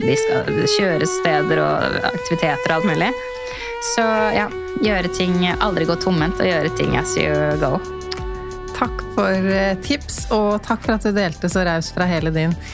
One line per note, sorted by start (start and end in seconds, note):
0.00 0.43 A4
0.46 0.89 G#4
0.89 1.78 F#4
1.78 3.57 B4
3.58 4.48 A#4
4.49 9.86 F#4